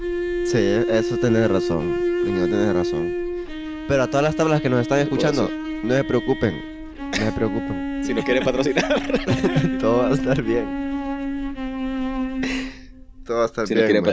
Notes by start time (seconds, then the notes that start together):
0.00 F4
3.47 D#4
6.98 C#4
9.26 C4
10.44 C#4
11.54 C4